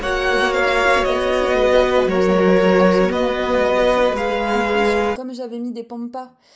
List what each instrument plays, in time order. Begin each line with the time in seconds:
0.00 cello A#3, viola F#4, violin C#5 F#5
0.53 violin F5
1.04 cello B3, violin D#5
1.58 violin B4
2.06 cello F#3, violin A#4 C#5
3.10 cello B3, violin B4 D#5
4.12 cello G#3, viola G#4, violin F5